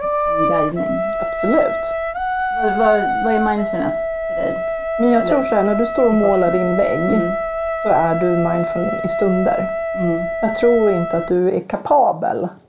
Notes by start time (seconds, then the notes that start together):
0.00 D5
0.74 E5
2.13 F#5
3.56 E5